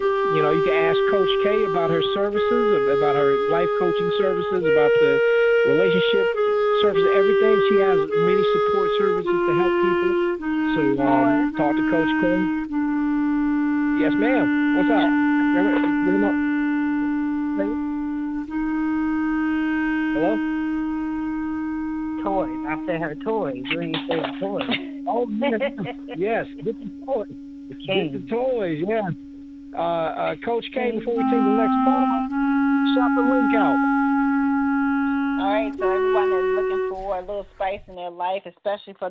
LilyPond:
\new Staff \with { instrumentName = "clarinet" } { \time 4/4 \tempo 4 = 52 g'2 gis'2 | ais'4. gis'8 g'4 gis'4 | f'4 dis'8 d'8 dis'4 d'4~ | d'1 |
dis'1 | cis'1~ | cis'2. c'4 | cis'2. fis'4 | }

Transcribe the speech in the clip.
you know, you can ask Coach Kay about her services, about her life coaching services, about the relationship services, everything. She has many support services to help people. So um, talk to Coach Kay. Yes, ma'am. What's up? Yes. Grandma, grandma. Hello. Toys. I said her toys. You ain't say the toys. Oh yes, yes. Get the toys. Get the toys. Yeah. Uh, uh, Coach Kay. Before we take the next caller, shot the link out. All right, so everyone is looking for a little spice in their life, especially for